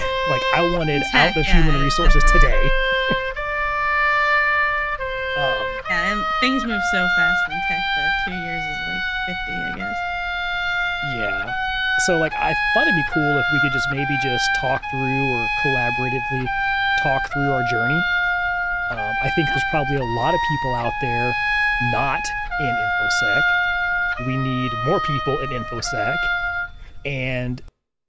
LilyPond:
\new Staff \with { instrumentName = "oboe" } { \time 4/4 \tempo 4 = 72 c''4 g''4 dis''8 d''8 c''4 | d''2 c''4 dis''4 | f''4 g''4 fis''4.~ fis''16 f''16~ | f''4.~ f''16 fis''4 gis''4 f''16~ |
f''8. g''4 gis''2 g''16~ | g''8. f''2 g''4~ g''16 | ais''4 gis''2 f''4~ | f''4 dis''2 f''4 | }